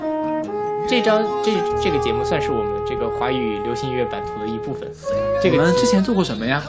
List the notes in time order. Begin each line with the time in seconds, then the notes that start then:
0.00 D#4
0.47 G#4
5.02 C#5
5.49 B4